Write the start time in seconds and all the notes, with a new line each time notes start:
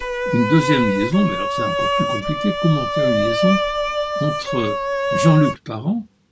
0.00 B4
1.12 C#5
2.22 D5
4.44 C#5